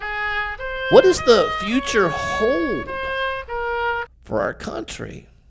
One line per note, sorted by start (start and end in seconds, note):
0.00 0.58 G#4
0.58 1.16 C5
1.16 1.71 D#5
1.71 2.86 C#5
2.86 3.44 C5
3.47 4.05 A#4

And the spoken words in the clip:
What does the future hold for our country,